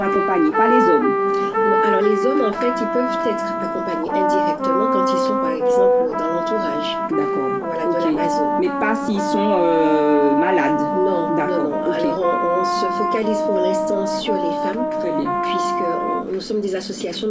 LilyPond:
\new Staff \with { instrumentName = "trombone" } { \time 4/4 \tempo 4 = 118 g'4 a'4 g'4 a'4 | g'4 e'2. | d'4 c'2 b4 | e'2 g'4 e'4 |
d'4 cis'4 d'2~ | d'2. dis'4 | f'2 dis'2 | d'4 dis'4 f'2 | }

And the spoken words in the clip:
accompagnées, pas les hommes. Alors les hommes, en fait, ils peuvent être accompagnés indirectement quand ils sont, par exemple, dans l'entourage D'accord. voilà, de l'Amazon. Mais pas s'ils sont euh, malades. Non, D'accord, non, non. ok. Alors on, on se focalise pour l'instant sur les femmes, Très bien. puisque on- nous sommes des associations